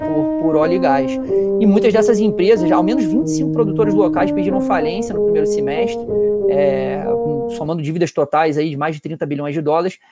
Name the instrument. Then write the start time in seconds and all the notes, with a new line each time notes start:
tuba
0.00 D#4
0.62 C4
1.27 G3
1.93 G#3
2.55 D#4
3.19 D#3
3.82 D#4
4.17 D4
4.49 C4
4.79 A#3
5.11 G#3
5.74 A#3
6.08 G#3
6.40 G3
7.02 A#3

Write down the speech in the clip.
por, por óleo e gás. E muitas dessas empresas, ao menos 25 produtores locais pediram falência no primeiro semestre é, somando dívidas totais aí de mais de 30 bilhões de dólares.